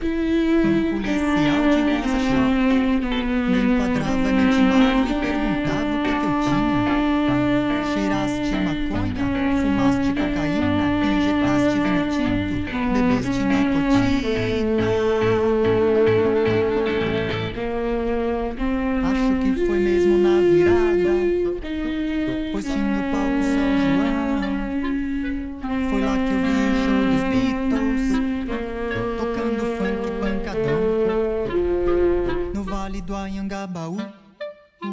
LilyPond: \new Staff \with { instrumentName = "viola" } { \time 4/4 \tempo 4 = 59 e'4 d'4 c'4 b4 | c'4 d'2.~ | d'4 cis'4 d'2~ | d'8 b8 cis'4 a2~ |
a4~ a16 ais4 c'4 f'8.~ | f'4~ f'16 dis'4 cis'4.~ cis'16~ | cis'4~ cis'16 c'2~ c'8. | ais2 a4 f4 | }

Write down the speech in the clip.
Um policial de rosa choque me enquadrava, me intimava e perguntava o que que eu tinha. Cheiraste maconha, fumaste cocaína, injetaste vinho tinto, bebeste nicotina. Acho que foi mesmo na virada, pois tinha o palco São João. Foi lá que eu vi o show dos Beatles, tocando funk pancadão. No vale do Anhangabaú,